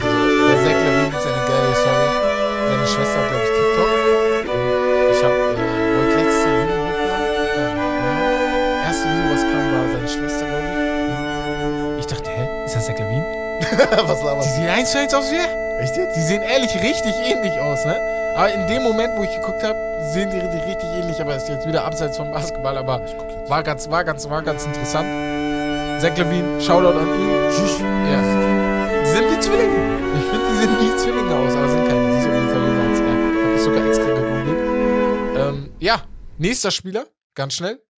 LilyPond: <<
  \new Staff \with { instrumentName = "violin" } { \time 4/4 \tempo 4 = 54 d''8 e''8 fis''4 e''2 | d''4 e''4 fis''4 g''4~ | g''4 fis''2 e''4~ | e''1~ |
e''1~ | e''2 fis''2 | d''4 e''2 fis''4 | d''2 cis''4 b'4 | }
  \new Staff \with { instrumentName = "violin" } { \time 4/4 a'4 d''2 cis''4 | b'4 a'2 b'4 | a'1~ | a'1~ |
a'1~ | a'1 | fis'4 b'4 a'8 g'8 fis'4~ | fis'4 e'2. | }
  \new Staff \with { instrumentName = "viola" } { \time 4/4 fis'4 b'2 a'4 | fis'4 e'4 d'2 | e'4 d'2 cis'4~ | cis'1~ |
cis'1~ | cis'2 d'2~ | d'2 cis'2 | b2 a4 b4 | }
  \new Staff \with { instrumentName = "cello" } { \time 4/4 d'8 cis'8 b4 gis4 a4 | b4 cis'4 d'4 b4 | cis'4 d'4 d4 a4~ | a1~ |
a1~ | a2 d2~ | d4 g4 a4 ais4 | b4 gis4 a4 gis4 | }
>>